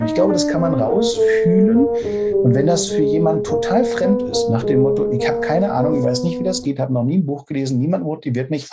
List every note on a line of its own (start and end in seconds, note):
0.00 0.27 D#4
0.27 0.56 D4
0.56 0.85 C4
0.87 1.15 A#3
1.15 1.72 A3
1.74 2.03 A#3
2.03 2.30 G#3
2.30 2.87 G3
2.87 3.45 G#3
3.48 4.01 A#3
4.01 4.30 B3
4.32 4.60 A#3
4.62 5.19 G#3
5.19 5.76 A#3
5.76 6.62 B3